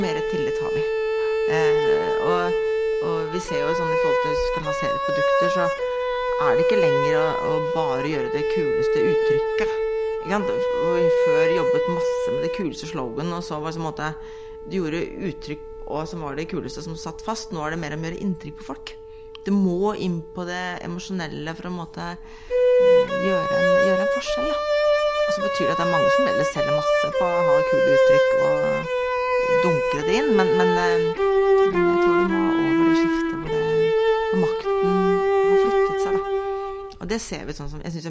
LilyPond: \new Staff \with { instrumentName = "violin" } { \time 4/4 \tempo 4 = 52 a'2. b'4 | cis''4 b'2 a'4~ | a'4 b'2 a'4~ | a'1~ |
a'2.~ a'8 b'8 | cis''4 d''4 cis''4 d''8 c''8~ | c''4 b'4 a'4 g'8 f'8 | e'4 a'4 g'2 | }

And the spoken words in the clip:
mer tillit har vi. Eh, og, og, vi ser jo sånn i forhold til hvis vi skal lansere produkter, så er det ikke lenger å, å bare gjøre det kuleste uttrykket. Hvor vi før jobbet masse med det kuleste slogan, og så var det sånn måte Du gjorde uttrykk og som var det kuleste som satt fast. Nå er det mer om å gjøre inntrykk på folk. Du må inn på det emosjonelle for å måte, eh, gjøre, en, gjøre en forskjell. Da. Og så betyr det at det er mange som veldig selger masse på å ha kule uttrykk og dunker det inn, men, men, eh, men, jeg tror du må over det skiftet hvor det For makten har flyttet seg, da. Og det ser vi sånn som Jeg syns